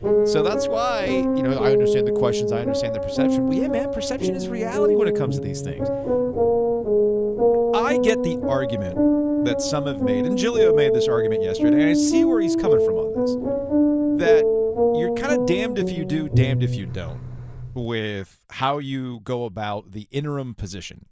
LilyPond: \new Staff \with { instrumentName = "tuba" } { \time 4/4 \tempo 4 = 114 gis4 cis'4 c'4 gis4~ | gis4 cis'4 c'4 cis'4 | fis4 gis4 cis4 cis'8 b8 | ais4 gis4 ais4 b4 |
cis'4 d'4 cis'4 b4 | a2 d'4 e'4 | a4 b8 cis'8 d'4 a4 | ais4 b4 fis4 b,4 | }